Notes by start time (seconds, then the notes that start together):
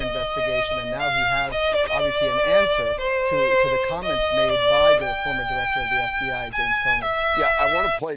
0.00 D#5
0.99 F5
1.51 D#5
1.74 D5
1.87 D#5
1.99 D5
2.98 C5
4.02 D#5
4.49 D5
5.00 G5
6.52 G#5
7.01 E5